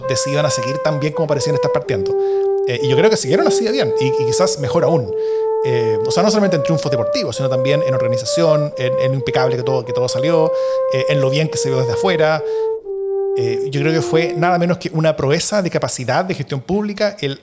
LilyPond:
\new Staff \with { instrumentName = "horn" } { \time 4/4 \tempo 4 = 131 c''2~ c''8 b'16 a'16 b'4 | g'2 a'4 g'4 | a'2 b'4 a'4~ | a'2 cis''4 d''4 |
c''2 d''4 c''4 | ais'4 a'8 b'8 c''2~ | c''4 ais'2 a'4 | g'2 f'2 | }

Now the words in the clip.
De si iban a seguir tan bien como parecían estar partiendo. Eh, y yo creo que siguieron así de bien, y, quizás mejor aún. o sea, no solamente en triunfos deportivos, sino también en organización, en, lo impecable que todo, que todo salió, en lo bien que se vio desde afuera. yo creo que fue nada menos que una proeza de capacidad de gestión pública el,